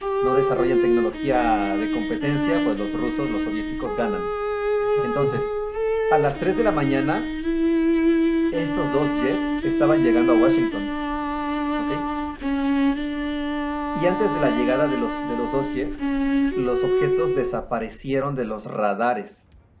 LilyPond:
\new Staff \with { instrumentName = "viola" } { \time 4/4 \tempo 4 = 109 g'4 f'4 dis'2 | d'4 dis'2 gis'4~ | gis'2~ gis'8 a'4 dis'8~ | dis'4. e'2 d'8~ |
d'4. e'2 d'8~ | d'2~ d'8 cis'4 d'8~ | d'1~ | d'4 cis'4 fis'2 | }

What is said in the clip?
no desarrollan tecnología de competencia, pues los rusos, los soviéticos ganan. Entonces, a las 3 de la mañana, estos dos jets estaban llegando a Washington, ¿ok? Y antes de la llegada de los, de los dos jets, los objetos desaparecieron de los radares